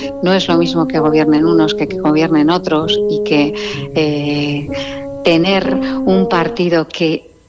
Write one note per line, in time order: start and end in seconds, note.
0.00 0.47 C#4
0.47 0.94 C4
0.94 1.40 A#3
1.40 1.87 G#3
1.87 2.81 F#3
2.81 3.73 G#3
3.73 4.67 C#3
4.67 5.61 C#4
5.62 6.09 C4
6.11 6.57 A#3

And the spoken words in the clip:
no es lo mismo que gobiernen unos que que gobiernen otros y que tener un partido que